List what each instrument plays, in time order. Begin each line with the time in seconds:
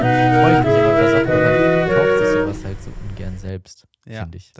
0.00 tuba B2, cello D#4, clarinet B4, flute F#5
0.31 clarinet A#4
0.63 tuba C#3, cello E4, clarinet G#4, flute E5
0.94 clarinet A#4
1.25 tuba D#3, cello F#4, clarinet B4, flute D#5
1.55 tuba E3
1.86 tuba F#3, clarinet A#4, flute C#5
2.18 cello D#4